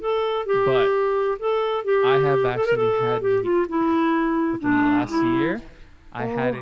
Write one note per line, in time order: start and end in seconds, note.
0.00 0.45 A4
0.45 1.38 G4
1.38 1.84 A4
1.84 2.53 G4
2.54 2.65 A4
2.65 2.76 A#4
2.76 3.21 A4
3.21 3.43 G4
3.43 3.66 F4
3.68 4.59 E4
4.59 5.05 D4
5.08 5.54 E4